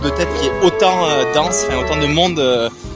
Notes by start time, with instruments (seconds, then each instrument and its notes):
0.00 tuba C#4, trombone E4, horn G#4, trumpet C#5
0.35 tuba B3
0.69 tuba A3, horn A4
1.06 trombone F#4, trumpet D#5
1.39 tuba G#3, horn C#5
1.45 trombone G#4, trumpet E5
1.79 tuba F#3, trombone A4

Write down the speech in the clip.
de tête qui est autant euh, dense, enfin autant de monde euh,